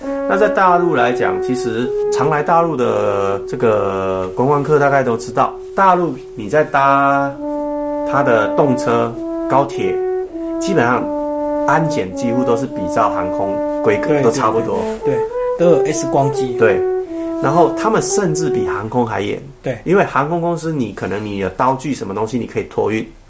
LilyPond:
\new Staff \with { instrumentName = "horn" } { \time 4/4 \tempo 4 = 102 cis'4 fis'2 gis'4 | fis'1~ | fis'2.~ fis'8 cis'8~ | cis'8 d'2. e'8~ |
e'8 fis'4 e'4 d'4.~ | d'8 cis'4 d'2~ d'8~ | d'8 e'8 a8 a'8 b'8 g'8 e'8 a'16 g'16 | fis'4 e'4. fis'16 g'16 fis'4 | }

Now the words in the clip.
那在大陆来讲，其实常来大陆的这个观光客大概都知道，大陆你在搭它的动车、高铁，基本上安检几乎都是比照航空规格，都差不多。对，都有 X 光机。对。然后他们甚至比航空还严，对，因为航空公司你可能你的刀具什么东西你可以托运，